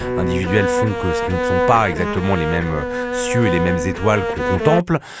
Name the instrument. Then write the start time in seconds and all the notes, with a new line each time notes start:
cello
0.00 B2
0.45 B3
0.87 A#3
1.30 B3
1.77 A#3
1.96 G#3
2.17 A#3
2.62 B3
3.97 A#3
4.37 B3
4.59 A3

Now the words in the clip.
individuelles font que ce ne sont pas exactement les mêmes euh, cieux et les mêmes étoiles qu'on contemple.